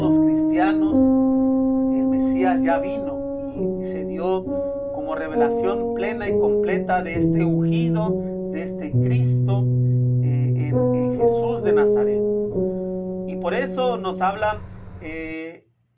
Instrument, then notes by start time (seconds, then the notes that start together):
tuba
0.00 D#4
0.91 C4
2.66 C#4
3.57 F#3
4.45 C#4
5.33 A#3
6.26 G#3
6.70 F#3
7.15 E3
8.03 F#3
8.92 B2
10.73 B3
11.18 A#3
11.61 G#3
12.54 F#3